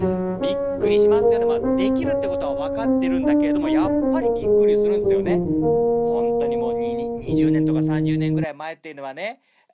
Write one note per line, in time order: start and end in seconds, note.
0.00 0.40 F#3
0.40 0.80 C#4
0.81 1.21 G#3
1.21 1.61 A#3
1.62 2.02 C4
2.03 2.83 C#4
2.83 3.22 C4
3.22 3.62 D4
3.62 3.82 D#4
3.84 4.01 D4
4.01 4.21 C4
4.21 4.41 A#3
4.42 5.02 G#3
5.03 5.23 G3
5.25 5.45 F3
5.45 5.61 D#3
5.61 7.22 A#3
7.28 8.44 D#3